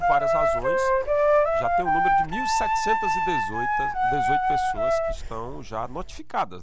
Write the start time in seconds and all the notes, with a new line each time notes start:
0.00 F5
0.20 E5
0.63 C5
1.06 D5
1.44 E5
1.62 F5
1.84 G5
2.30 A5
3.52 G#5
3.92 F#5
4.75 E5